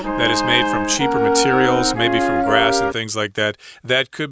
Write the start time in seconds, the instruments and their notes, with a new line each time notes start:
0.00 bassoon G#3, clarinet D#4, oboe C5, flute G#5
0.97 bassoon A#3, clarinet C#4, oboe A#4, flute F#5
1.48 bassoon C4, clarinet D#4
1.94 bassoon C#4, clarinet F4, oboe G#4, flute F5
2.45 clarinet G4, oboe A#4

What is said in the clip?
that is made from cheaper materials, maybe from grass and things like that, that could